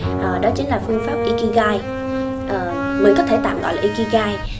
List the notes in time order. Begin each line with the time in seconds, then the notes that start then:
0.00 F#2
0.91 A#3
1.79 C4
2.68 C#4
3.60 D#4